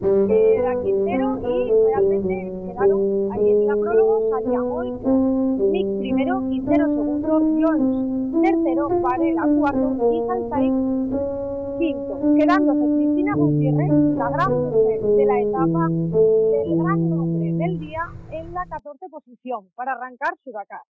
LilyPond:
\new Staff \with { instrumentName = "tuba" } { \time 4/4 \tempo 4 = 108 g8 a8 b8 g8 c'8 b8 a8 g8 | fis4 g4 gis4 a4 | b4 c'4 g4 c'4 | d'4 dis'4 c'4 e'4 |
f'8 e'8 d'8 c'8 ais4 c'4 | cis'2 d'2 | d4 d'8 cis'8 b8 a8 gis4 | e4 a4 e2 | }